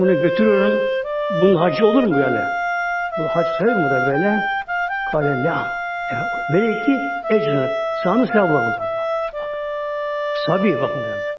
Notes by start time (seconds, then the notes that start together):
0.00 C5
1.03 D5
1.55 D#5
2.09 F5
3.10 E5
3.63 F5
4.11 G5
4.66 F5
4.88 G5
5.20 F5
7.22 E5
8.27 F5
8.78 E5
9.32 D5